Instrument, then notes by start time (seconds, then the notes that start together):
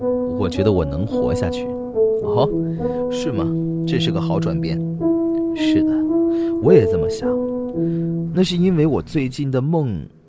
tuba
0.00 B3
0.54 C#4
1.11 B3
1.93 A3
2.21 G#3
2.49 E3
2.79 B3
3.33 E3
5.01 E4
5.56 D#4
6.08 E4
6.64 A3
7.21 B3
7.73 E3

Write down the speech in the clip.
我觉得我能活下去，哦，是吗？这是个好转变。是的，我也这么想。那是因为我最近的梦